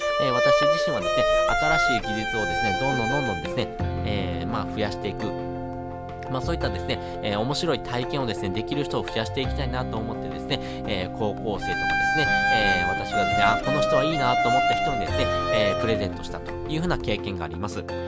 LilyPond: \new Staff \with { instrumentName = "violin" } { \time 4/4 \tempo 4 = 119 d''2 dis''4 f''4 | g''2. f''4~ | f''1~ | f''1~ |
f''1~ | f''2. g''4~ | g''2 f''4 dis''4 | f''2 dis''2 | }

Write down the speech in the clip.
えー、私自身はですね、新しい技術をですね、どんどんどんどんですね、えー、まあ、増やしていく、まあ、そういったですね、えー、面白い体験をですね、できる人を増やしていきたいなと思ってですね、えー、高校生とかですね、えー、私がですね、あ、この人はいいなと思った人にですね、えプレゼントしたというふうな経験があります。